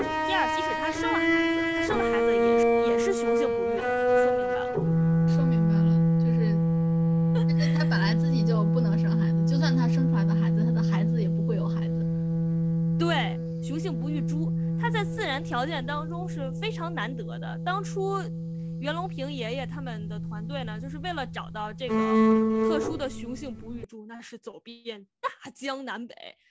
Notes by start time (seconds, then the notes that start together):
0.00 D#4
0.94 E4
1.91 A#3
3.79 B3
4.76 E3
21.88 A3